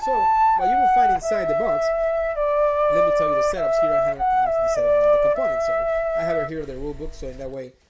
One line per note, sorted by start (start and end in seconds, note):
0.00 0.58 A5
0.58 1.17 F#5
1.21 2.35 E5
2.35 3.54 D5
3.55 4.14 E5
4.17 4.46 F#5
4.46 4.75 E5
4.75 5.34 D5
5.34 6.53 E5